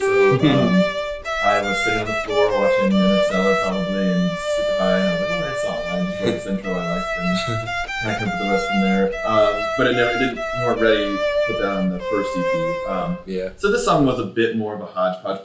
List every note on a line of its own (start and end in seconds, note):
0.00 0.39 G4
0.39 1.22 D5
1.25 1.62 E5
1.62 2.03 F5
2.05 2.26 E5
2.29 2.49 D5
2.49 2.90 C5
2.90 3.30 D5
3.30 3.71 E5
3.71 6.61 D5
6.63 7.65 E5
7.65 7.86 F5
7.87 8.08 G5
8.08 8.18 F5
8.18 8.25 G5
8.25 9.08 F5
9.12 9.91 E5
9.91 10.32 F5
10.36 10.76 E5
10.76 11.99 D5
11.99 13.23 C5